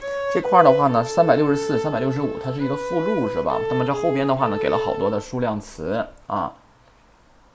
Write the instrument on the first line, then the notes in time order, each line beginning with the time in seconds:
violin
0.00 C#5
0.43 B4
0.87 A4
2.58 B4
3.49 A4
3.91 G#4
4.38 A4